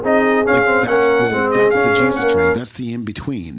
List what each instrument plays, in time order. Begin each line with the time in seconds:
0.00 tuba C4, trombone D#4, horn G#4, trumpet D#5
0.45 trombone C#4, tuba C#4, trumpet F5
0.65 trombone C4
0.87 tuba A#3, trombone C#4, horn A#4, trumpet F#5
1.29 tuba G#3, trombone C4, horn G#4
1.50 trumpet D#5
1.70 trombone C#4, tuba C#4, trumpet F5
1.98 tuba C4
2.15 tuba A#3, horn A#4, trumpet F#5
2.37 trumpet F5